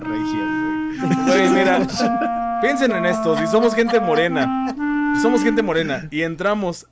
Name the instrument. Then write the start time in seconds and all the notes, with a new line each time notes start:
clarinet
0.00 D#4
0.95 C4
1.93 A#3
2.86 A3
3.82 A#3
4.26 C4
4.75 D4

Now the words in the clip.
regia, güey. Güey, mira, piensen en esto, si somos gente morena, somos gente morena y entramos